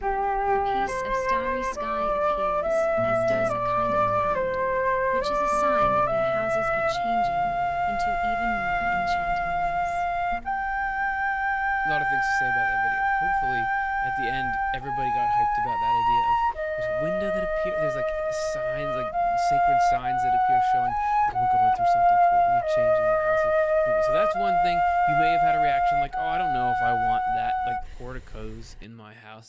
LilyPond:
\new Staff \with { instrumentName = "flute" } { \time 4/4 \tempo 4 = 69 g'4 c''4 d''4 e''4 | d''4 c''4 d''4 e''4 | f''1 | g''1~ |
g''4 gis''4 ais''4 dis''4~ | dis''2 f''4 fis''4 | gis''8 fis''8 f''4 dis''2 | f''2 fis''2 | }